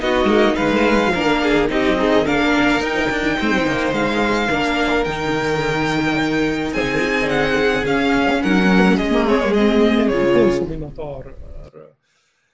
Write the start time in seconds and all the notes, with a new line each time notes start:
0.00 B3 D#4 F#4 D#5
0.25 A#3
0.55 G#3 B4 F5
1.13 A#3 D4 A#4
1.42 G#4
1.68 C4 D#4 G4 D#5
1.97 D#4 G#4
2.24 A#3 D4 A#4 F5
2.80 D#4 G5
3.10 D4
3.39 C4 C5
3.66 A#3
3.92 G#3 F5
4.50 A#3 D4 A#4
5.04 D#3 D#4 G5
6.72 C4 G#4 G#5
7.29 F#5
7.85 C#4 F5
8.42 F#3 A#4 F#5
8.96 G#3 G#4 D#5
9.27 C4 C#5
9.40 A#3
9.53 C4 D#5
10.07 C#3 F4 C#5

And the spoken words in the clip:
Ir jeigu, jeigu egzistuoja kultūrinės nuostatos, kurios faktiškai visa, visada, visada vaiką, vaiką numeta motinai, ta prasme, nepriklausomai nuo to, ar, ar,